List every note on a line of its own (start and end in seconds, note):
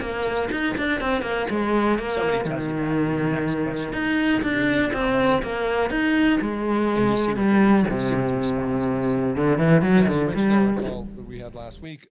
0.00 0.49 A#3
0.51 0.75 D#4
0.77 1.00 D4
1.00 1.22 C4
1.22 1.46 A#3
1.49 1.98 G#3
1.98 2.45 A#3
2.45 3.92 D#3
3.92 4.42 D#4
4.42 4.91 D4
4.93 5.42 C4
5.42 5.90 A#3
5.90 6.39 D#4
6.41 7.36 G#3
7.36 7.85 G3
7.89 9.36 C3
9.36 9.57 D3
9.57 9.81 E3
9.81 10.06 F#3
10.07 10.31 D3
10.34 10.84 G3